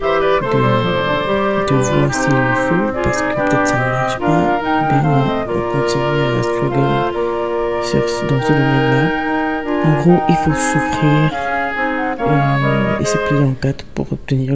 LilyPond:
<<
  \new Staff \with { instrumentName = "flute" } { \time 4/4 \tempo 4 = 143 e''8 d''8 c''4 d''2~ | d''4 c''2 d''4~ | d''4 dis''4 f''4 g''4 | f''8 dis''8 d''2. |
f''4 d''2. | g''2. gis''4 | g''4 gis''2 f''4 | gis''8 fis''8 f''4 dis''2 | }
  \new Staff \with { instrumentName = "oboe" } { \time 4/4 c''8 b'8 c''2. | b'4 g'2 gis'4 | g'2 ais'2 | c''4 ais'2. |
c''4 ais'2.~ | ais'1~ | ais'4 gis'4 c''4 gis'4~ | gis'4 cis''2 c''4 | }
  \new Staff \with { instrumentName = "clarinet" } { \time 4/4 g'4 a'2 g'4~ | g'8 f'8 dis'2 f'8 dis'8 | d'4 c'4 f'4 dis'8 d'8 | c'4 f'2.~ |
f'1 | dis'2. f'4 | dis'2. cis'4 | dis'4 cis'4 ais'4 gis'4 | }
  \new Staff \with { instrumentName = "bassoon" } { \time 4/4 e4 a8 g8 f8 d8 g4 | g,4 c4 c'2 | b4 c'4 d'4 dis'4 | a4 ais2. |
a4 ais2. | dis2 dis'4 d'4 | dis'4 c'4 gis4 cis'4 | c'4 ais8 gis8 g4 gis4 | }
>>